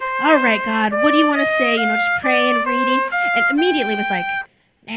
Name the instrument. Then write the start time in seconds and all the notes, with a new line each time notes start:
trumpet
0.00 C5
0.90 D5
1.33 D#5
1.77 F5
2.22 D5
2.65 C5
3.11 F5
3.57 G5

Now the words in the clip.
All right, God, what do you want to say? You know, just praying, reading. And immediately was like,